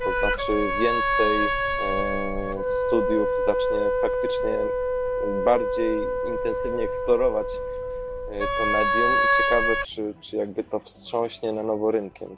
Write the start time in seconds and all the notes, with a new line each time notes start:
0.00 B4
0.37 C#5
2.55 B4
8.39 C#5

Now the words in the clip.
To znaczy więcej y, studiów zacznie faktycznie bardziej intensywnie eksplorować to medium i ciekawe, czy, czy jakby to wstrząśnie na nowo rynkiem.